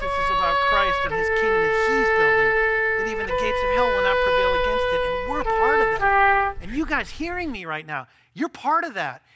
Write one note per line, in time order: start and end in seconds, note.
0.00 1.09 C#5
1.10 3.28 A4
3.29 5.44 B4
5.44 5.99 A4
6.00 6.54 G4